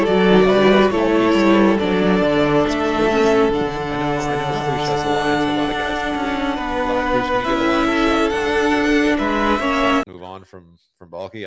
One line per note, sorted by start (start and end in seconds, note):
0.00 0.43 A4
0.00 0.90 D5
0.06 0.46 F#3
0.06 0.91 F#4
0.46 0.90 G3
0.46 0.91 B4
0.90 1.34 A3
0.90 1.78 E4
0.90 6.56 A4
0.90 1.77 C#5
1.34 1.77 G3
1.79 2.21 F#3
1.79 3.09 D4
1.79 2.66 D5
2.21 2.64 D3
2.66 3.49 A3
2.66 3.53 E5
3.10 3.51 C#4
3.49 5.66 D3
3.49 7.43 D4
3.49 7.43 F#5
5.71 6.14 D4
6.14 6.57 C#4
6.56 7.44 B3
6.56 7.86 B4
7.43 8.31 C#4
7.43 8.32 E4
7.43 8.29 E5
7.86 9.16 A4
8.29 9.18 D4
8.29 9.60 D4
8.29 9.16 F#5
9.17 9.59 G#3
9.17 9.59 B4
9.17 10.03 E5
9.59 10.02 A#3
9.59 10.03 C#4
9.59 10.03 C#5